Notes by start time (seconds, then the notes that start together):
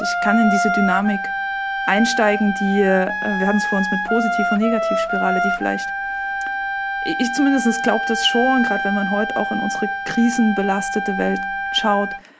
0.00 F5
1.03 G5
3.06 G#5
4.07 F5
4.59 E5
5.07 F5
5.58 G5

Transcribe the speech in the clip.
Ich kann in diese Dynamik einsteigen, die, äh, wir hatten es vor uns mit Positiv- und Negativspirale, die vielleicht, ich zumindest glaube das schon, gerade wenn man heute auch in unsere krisenbelastete Welt schaut,